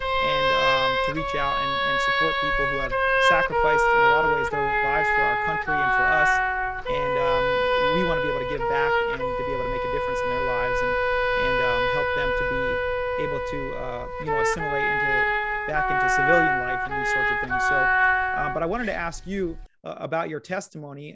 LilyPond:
\new Staff \with { instrumentName = "oboe" } { \time 4/4 \tempo 4 = 103 c''2 cis''2~ | cis''4 c''4 ais'4.~ ais'16 gis'16~ | gis'4.~ gis'16 fis'2 b'16~ | b'2~ b'8. ais'4 b'16~ |
b'1~ | b'1~ | b'8 a'8 gis'2 fis'4~ | fis'4 gis'4 fis'2 | }